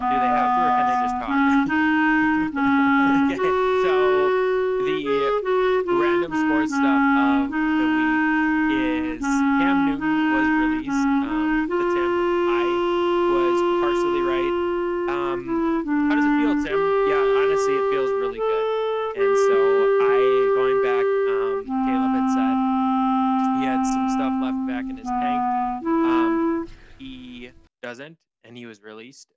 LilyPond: \new Staff \with { instrumentName = "clarinet" } { \time 4/4 \tempo 4 = 72 b4. cis'8 dis'4 cis'4 | fis'2 gis'8 fis'8 f'8 dis'8 | cis'4 dis'2 cis'4 | dis'4 cis'8 dis'8 f'2~ |
f'2~ f'8 e'8 d'4 | g'2 a'4 g'4~ | g'2 c'2~ | c'2 b4 e'4 | }